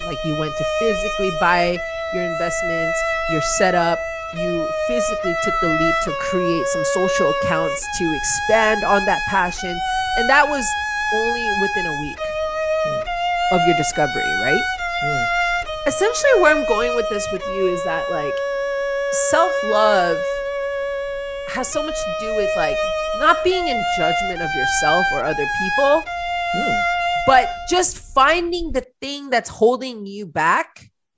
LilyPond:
\new Staff \with { instrumentName = "violin" } { \time 4/4 \tempo 4 = 69 dis''2 e''2~ | e''4 dis''4 e''4 cis''4~ | cis''4 gis''2 fis''4 | gis''2 dis''4 f''4 |
fis''4 f''4 dis''2 | cis''1~ | cis''4 dis''2 f''4 | g''4 gis''4 f''2 | }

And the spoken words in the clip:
Like you went to physically buy your investments, your setup, you physically took the leap to create some social accounts to expand on that passion. And that was only within a week Hmm. of your discovery, right? Mm. essentially where I'm going with this with you is that like self love has so much to do with like not being in judgment of yourself or other people, Mm. but just finding the thing that's holding you back,